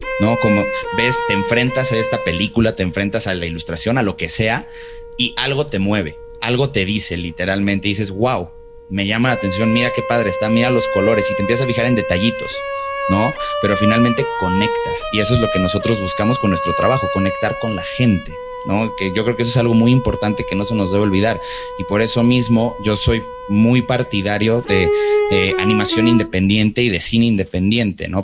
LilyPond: \new Staff \with { instrumentName = "violin" } { \time 4/4 \tempo 4 = 73 c''4 ais'4 c''4 ais'4~ | ais'1~ | ais'2.~ ais'16 c''8.~ | c''2.~ c''16 cis''8.~ |
cis''16 d''4 ais'4 dis''4 cis''8.~ | cis''2~ cis''16 b'4.~ b'16~ | b'1~ | b'2 gis'4 fis'8 e'8 | }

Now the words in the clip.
¿no? Como ves, te enfrentas a esta película, te enfrentas a la ilustración, a lo que sea, y algo te mueve, algo te dice literalmente, dices, wow, me llama la atención, mira qué padre está, mira los colores, y te empiezas a fijar en detallitos. ¿no? Pero finalmente conectas y eso es lo que nosotros buscamos con nuestro trabajo, conectar con la gente, ¿no? Que yo creo que eso es algo muy importante que no se nos debe olvidar y por eso mismo yo soy muy partidario de eh, animación independiente y de cine independiente, ¿no?